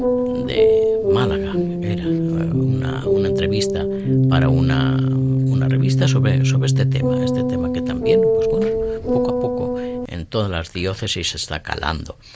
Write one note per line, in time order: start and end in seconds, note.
0.00 0.50 B3
0.54 1.03 A3
1.03 1.52 G3
1.52 2.02 F3
2.02 2.52 E3
2.52 3.02 C3
3.05 4.04 G3
4.04 7.01 C3
7.01 8.01 B3
8.01 9.01 A3
9.06 10.05 B3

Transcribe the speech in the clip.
de Málaga, era eh, una, una entrevista para una, una, revista sobre, sobre este tema, este tema que también, pues bueno, poco a poco en todas las diócesis está calando